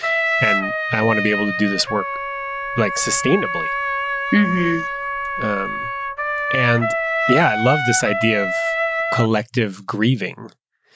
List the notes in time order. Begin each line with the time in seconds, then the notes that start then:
0.02 E5
0.61 D#5
1.86 C#5
6.17 D5
6.80 E5
7.40 F#5
8.04 E5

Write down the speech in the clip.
and I want to be able to do this work like sustainably. Mm-hmm. Um, and yeah, I love this idea of collective grieving,